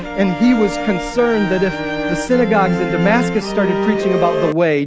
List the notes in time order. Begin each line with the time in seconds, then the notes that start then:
0.00 A#3 D4 A#4 F5
1.14 D#3 D#4 G5
1.71 D4
2.27 F3 C4 A4 F5
3.38 G3 G4 A#4 D#5
4.00 A3 C5